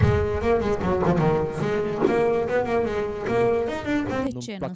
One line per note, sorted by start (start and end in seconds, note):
0.01 0.41 G#3
0.41 0.60 A#3
0.60 0.81 G#3
0.81 1.02 F#3
1.05 1.19 F3
1.19 1.59 D#3
1.61 2.02 G#3
2.07 2.48 A#3
2.48 2.65 B3
2.65 2.85 A#3
2.85 3.26 G#3
3.27 3.68 A#3
3.68 3.85 D#4
3.85 4.05 D4
4.09 4.27 C4